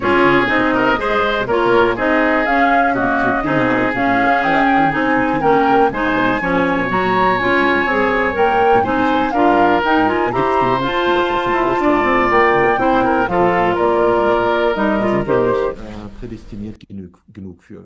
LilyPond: <<
  \new Staff \with { instrumentName = "flute" } { \time 4/4 \tempo 4 = 122 cis''4 dis''2 cis''4 | dis''4 f''4 dis''2 | f''4 g''4 gis''4 g''4 | gis''2 ais''4 gis''4~ |
gis''4 g''4 gis''4 f''4 | g''8 gis''8 ais''4 a''2~ | a''4 g''2 f''4 | d''2 dis''4 c''4 | }
  \new Staff \with { instrumentName = "oboe" } { \time 4/4 gis'4. ais'8 c''4 ais'4 | gis'2 fis'4 gis'4~ | gis'2. ais'4 | c''4 cis''2.~ |
cis''2 c''4 ais'4~ | ais'4 c''2. | d''2 c''8 ais'8 a'4 | ais'1 | }
  \new Staff \with { instrumentName = "clarinet" } { \time 4/4 f'4 dis'4 gis'4 f'4 | dis'4 cis'4 ais4 dis'4 | cis'2 dis'4 cis'4 | dis'4 cis'4 fis'4 f'4 |
gis'4 ais'4 dis'4 f'4 | dis'8 f'8 g'4 f'2~ | f'2 e'4 f'4~ | f'2 dis'8 f'8 g'4 | }
  \new Staff \with { instrumentName = "bassoon" } { \time 4/4 cis'4 c'4 gis4 ais4 | c'4 cis'2 c'4 | cis'2 c'4 ais4 | gis4 f4 fis4 cis'4 |
c'4 ais4 c'4 d'4 | dis'4 e'4 f'4. e'8 | d'8 c'8 ais4 c'4 f4 | ais2 g4 dis4 | }
>>